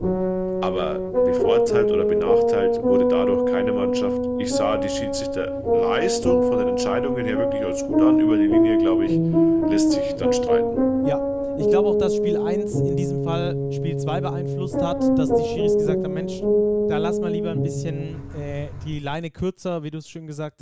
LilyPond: \new Staff \with { instrumentName = "tuba" } { \time 4/4 \tempo 4 = 106 fis2 b8 ais8 gis4 | ais4 b2. | cis'2 ais4 b4~ | b4 cis'4 dis'4 e'4 |
e8 e'8 dis'8 cis'8 b8 ais8 c'8 cis'8~ | cis'8 gis2 cis4.~ | cis2 cis'8 c'8 ais8 gis8 | fis4 gis2 cis4 | }